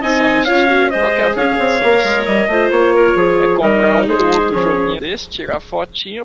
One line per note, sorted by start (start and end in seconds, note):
0.00 0.48 C4
0.00 0.46 D#4
0.00 0.45 D#5
0.00 0.45 G#5
0.45 0.94 C#4
0.45 0.68 F4
0.45 0.91 C#5
0.45 0.90 F5
0.68 0.90 F#4
0.90 1.35 G#3
0.90 1.82 G#4
0.90 1.36 C5
0.90 1.35 D#5
1.35 1.58 C#4
1.35 2.49 C#5
1.35 2.25 F5
1.58 1.81 C4
1.82 2.03 A#3
1.82 2.49 A#4
2.03 2.26 G#3
2.25 2.47 G3
2.25 2.70 D#5
2.47 2.70 A3
2.47 3.61 F4
2.47 2.94 C5
2.70 3.15 A#3
2.70 3.61 C#5
2.94 3.17 A#4
3.15 3.60 F3
3.15 3.60 G#4
3.60 4.06 G3
3.60 4.51 D#4
3.60 4.05 A#4
3.60 4.06 D#5
4.07 4.53 G#3
4.07 4.97 G#4
4.07 4.53 C5
4.51 4.98 F3
4.51 4.96 C#4
4.51 4.98 C#5